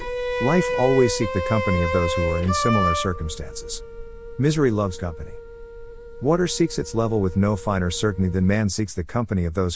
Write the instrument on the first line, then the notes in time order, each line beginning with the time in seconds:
viola
0.00 B4
1.21 C5
2.47 D5
3.08 A#4